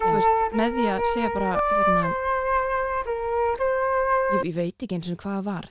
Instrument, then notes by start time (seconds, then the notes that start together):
flute
0.00 A4
0.52 A#4
1.53 D5
2.02 C5
3.05 A#4
3.58 C5